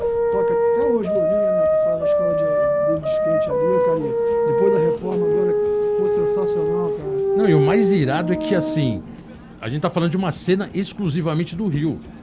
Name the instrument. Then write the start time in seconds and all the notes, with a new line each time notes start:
horn
0.00 A#4
1.04 D#5
2.00 D5
3.02 D#5
3.49 B4
4.00 A#4
5.01 G#4
7.02 G4
8.03 D#4